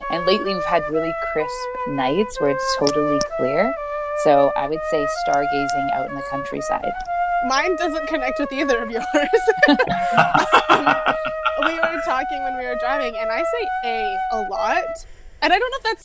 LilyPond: \new Staff \with { instrumentName = "flute" } { \time 4/4 \tempo 4 = 128 cis''4 d''4 e''4 b'4~ | b'4 c''4 d''4 e''4 | d''2 dis''4 f''4~ | f''4 cis''4 dis''8 f''16 fis''16 f''4 |
dis''2 cis''4 fis''4~ | fis''4 f''4 dis''2~ | dis''4 e''4 fis''4 dis''4 | e''4 fis''2 e''4 | }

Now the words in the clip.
And lately, we've had really crisp nights where it's totally clear. So I would say stargazing out in the countryside. Mine doesn't connect with either of yours. we were talking when we were driving, and I say A a lot. And I don't know if that's